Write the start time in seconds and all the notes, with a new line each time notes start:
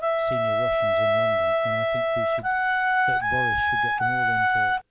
0.00 E5
2.42 F#5
3.20 G#5
3.99 F#5